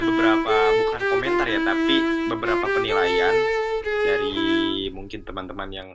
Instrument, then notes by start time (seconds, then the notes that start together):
violin
0.00 E4
0.47 A4
0.99 G4
1.25 F4
1.47 E4
2.43 F4
2.64 G4
2.86 A4
3.84 G#4
4.35 E4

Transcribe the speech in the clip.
beberapa bukan komentar ya tapi beberapa penilaian dari mungkin teman-teman yang